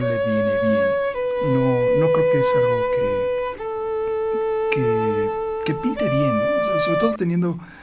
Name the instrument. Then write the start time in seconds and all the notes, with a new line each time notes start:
violin
0.00 C#5
1.13 B4
3.57 A4
5.96 D5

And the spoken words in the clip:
le viene bien. No, no creo que es algo que, que, que pinte bien, ¿no? sobre todo teniendo